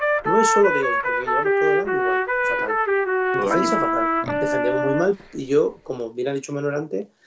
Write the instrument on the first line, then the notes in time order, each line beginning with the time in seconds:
trumpet
0.00 D5
0.25 A4
0.63 B4
0.82 C#5
1.04 B4
1.26 A4
1.44 G4
1.86 F#4
2.27 B4
2.68 A4
2.87 G4
3.06 F#4
3.49 E4
4.27 D4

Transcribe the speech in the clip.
No es solo de hoy, porque llevamos todo el año igual, fatal. defensa fatal. Defendemos muy mal y yo, como bien ha dicho Manuel antes,